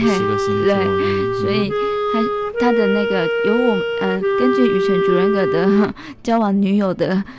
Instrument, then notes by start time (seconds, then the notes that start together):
clarinet
0.01 G4
1.67 G#4
2.53 A#4
4.19 G4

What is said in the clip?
十个星座，对嗯。所以他他的那个有我们嗯、根据雨辰主人格的 交往女友的